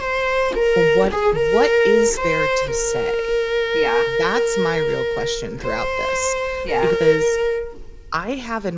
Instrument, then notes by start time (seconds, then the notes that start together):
viola
0.00 C5
0.55 A#4
1.11 G#4
1.35 A#4
2.16 C5
2.67 A#4
5.63 C5
6.67 A#4